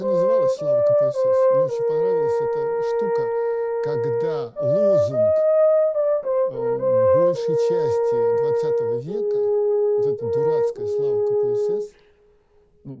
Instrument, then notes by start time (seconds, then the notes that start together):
horn
0.00 C5
0.57 D5
1.14 C5
1.69 A#4
4.55 D5
5.10 D#5
5.95 D5
6.23 C5
6.54 A#4
6.79 C5
7.34 A#4
9.07 G#4
10.18 A#4
10.76 G#4